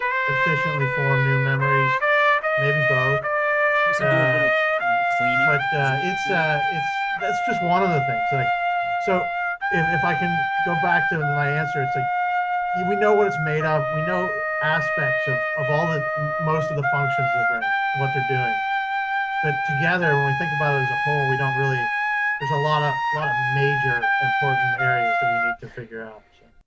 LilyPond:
\new Staff \with { instrumentName = "trumpet" } { \time 4/4 \tempo 4 = 75 c''4 b'4 c''8 d''8 dis''4 | d''4 dis''4 f''4 g''4~ | g''4 f''2. | g''2 f''2~ |
f''4 dis''2.~ | dis''4 f''4 g''2~ | g''4 gis''2. | ais''4 gis''4 g''4 f''4 | }